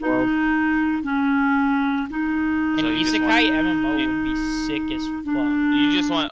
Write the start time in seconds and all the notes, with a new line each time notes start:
0.00 D#4
1.02 C#4
2.10 D#4
5.23 D4